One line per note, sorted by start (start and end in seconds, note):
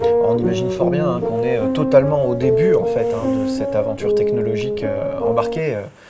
0.00 0.39 A#3
0.42 0.79 F#3
0.79 1.19 F3
1.21 1.59 A#3
1.59 1.99 C4
2.00 2.40 C#4
2.40 2.79 A3
2.79 3.19 A#3
3.21 3.58 C4
3.58 3.98 C#4
4.00 4.80 G#3
4.81 5.20 C#4
5.20 5.60 A#3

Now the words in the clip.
On imagine fort bien hein, qu'on est totalement au début en fait hein, de cette aventure technologique embarquée.